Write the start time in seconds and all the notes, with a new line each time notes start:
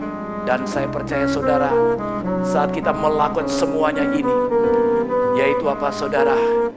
0.00 G#3
1.09 C#4
1.41 C4
1.68 A#3
1.97 G#3
2.22 F#3
2.81 G#3
3.36 C#3
3.91 C#4
4.22 B3
4.49 A#3
5.07 B3
5.62 G#3
6.14 A#3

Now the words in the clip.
Dan saya percaya saudara, saat kita melakukan semuanya ini, yaitu apa saudara?